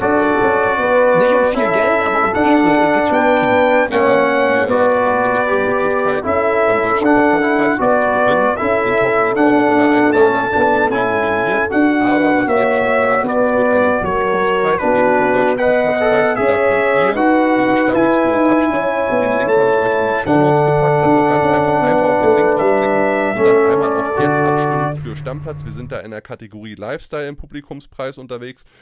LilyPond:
<<
  \new Staff \with { instrumentName = "trumpet" } { \time 4/4 \tempo 4 = 77 d''2 e''4 fis''4 | g''4 fis''4 d''2 | e''4 fis''4 d''4 e''4 | fis''4 a''4 gis''4 fis''4 |
e''4 d''4 cis''4 b'4 | fis''4 e''4 fis''4 gis''4~ | gis''4 a''4 fis''2~ | fis''4 e''4. d''4. | }
  \new Staff \with { instrumentName = "horn" } { \time 4/4 a'4 b'4 a'2 | b'4 cis''4 b'2 | a'2 b'4 a'4~ | a'2.~ a'8 b'8 |
cis''4 b'4 ais'4 fis'4 | dis''4 cis''4 b'2 | cis''2 a'2 | b'2 a'2 | }
  \new Staff \with { instrumentName = "trombone" } { \time 4/4 fis'2 e'4 d'4~ | d'4 cis'4 fis'4 g'4 | e'4 d'8 e'8 fis'4 e'4 | d'4 cis'8 d'8 e'4 fis'4~ |
fis'2. d'4 | b'8 a'8 gis'4 fis'4 e'4~ | e'2 d'2~ | d'2 cis'4 fis'4 | }
  \new Staff \with { instrumentName = "tuba" } { \time 4/4 d'8 cis'8 b4 cis'4 d'4 | b4 ais4 b2 | cis'4 d'4 b4 cis'4 | d'4 a8 b8 cis'4 d'4 |
ais4 b4 fis4 b4~ | b4 cis'4 dis'4 e'8 dis'8 | cis'8 b8 a4 d4 d'8 cis'8 | b8 a8 g4 a4 d4 | }
>>